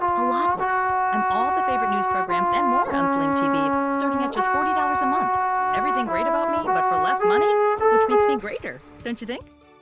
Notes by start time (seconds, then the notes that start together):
0.00 F4
0.58 F#4
2.28 F4
2.90 C#4
4.36 F#4
6.06 E4
6.66 F#4
7.20 G#4
7.79 A4
8.10 G#4